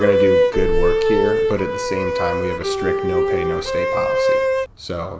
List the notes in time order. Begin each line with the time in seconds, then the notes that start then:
0.00 B4
0.52 A4
1.57 B4
2.61 G4
3.64 C5